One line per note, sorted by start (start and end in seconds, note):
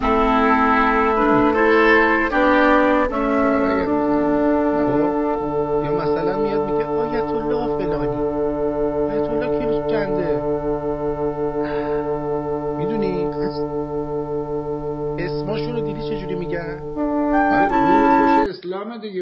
0.00 2.32 A3
0.00 1.15 C4
0.00 1.53 E4
0.00 1.15 A4
1.15 1.54 D4
1.15 1.54 B4
1.53 2.30 E4
1.53 2.30 A4
1.53 2.30 C5
2.30 3.09 B3
2.30 3.07 D4
2.30 3.07 G4
2.30 3.07 D5
3.07 3.83 A3
3.07 3.84 C#4
3.07 18.46 A4
3.07 3.84 E5
3.83 17.67 D4
3.83 5.38 D4
3.83 17.30 F#5
5.39 16.93 D3
16.94 17.68 D4
17.32 17.69 G5
17.68 18.45 C#4
17.68 18.46 E4
17.68 18.46 A5